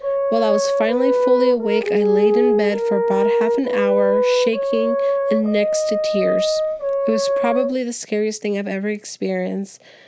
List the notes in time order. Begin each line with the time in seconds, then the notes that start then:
0.00 C#5
0.88 B4
1.59 A#4
1.81 G#4
2.71 A#4
3.63 B4
4.52 C#5
5.44 D#5
6.80 C#5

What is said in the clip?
While I was finally fully awake, I laid in bed for about half an hour, shaking and next to tears. It was probably the scariest thing I've ever experienced.